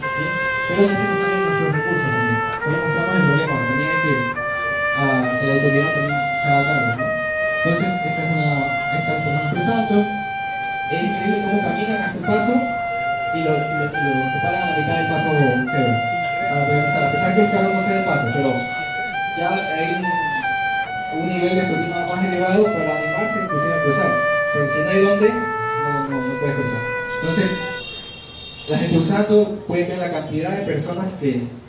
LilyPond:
\new Staff \with { instrumentName = "trumpet" } { \time 4/4 \tempo 4 = 69 c''4 g'4 a'4 ais'4 | c''4 d''4 dis''4 f''4 | dis''4 f''2 g''4~ | g''2 f''2 |
g''2 f''2~ | f''4 fis''4 g''4 a''8 g''8 | fis''2 e''4 d''4~ | d''4 a'4 b'2 | }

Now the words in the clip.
¿sí? Pero ya se nos salen nuestros recursos también. Solo mostramos el problema, también hay que, uh, que la autoridad también se haga cargo. ¿no? Entonces, esta es una, estas personas cruzando. Es increíble cómo caminan hasta el paso y lo, lo, separan a la mitad del paso cebra. Para poder cruzar. A pesar que el carro no se de paso, pero ya hay un, nivel de autoestima más elevado para animarse inclusive a cruzar. Pero si no hay dónde, no, no, no puedes cruzar. Entonces, la gente usando puede ver la cantidad de personas que,